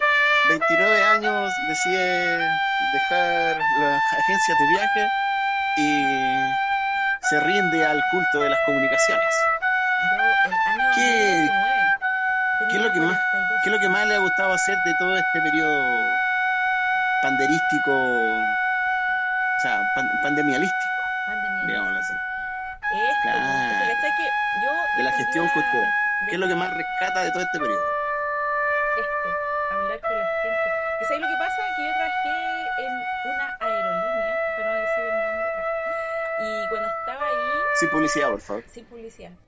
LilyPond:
\new Staff \with { instrumentName = "trumpet" } { \time 4/4 \tempo 4 = 50 d''8 e''8 fis''4 g''4 a''4 | g''2 fis''4 e''4 | fis''8 g''16 a''16 g''4 fis''2~ | fis''1~ |
fis''2. gis''4~ | gis''2 fis''4 d''4~ | d''4 e''4 fis''2 | e''2. d''4 | }